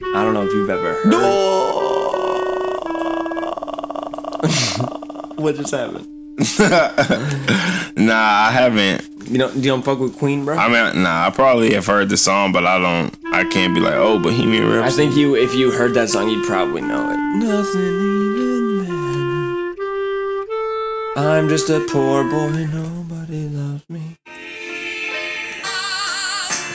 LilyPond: \new Staff \with { instrumentName = "clarinet" } { \time 4/4 \tempo 4 = 85 fis'8 g'8 a'4. g'8 fis'4 | e'4 d'2.~ | d'1~ | d'1~ |
d'2~ d'8. e'4 f'16~ | f'4.~ f'16 g'4 f'4 d'16~ | d'8. g'2 f'4~ f'16 | g'4 a'4 g'8. f'16 e'4 | }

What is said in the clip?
I don't know if you've ever heard. what just happened? nah, I haven't. You don't you don't fuck with Queen, bro? I mean, nah, I probably have heard the song, but I don't. I can't be like, oh, Bohemian Rhapsody. I think you, if you heard that song, you'd probably know it. Nothing even matters. I'm just a poor boy, nobody loves me.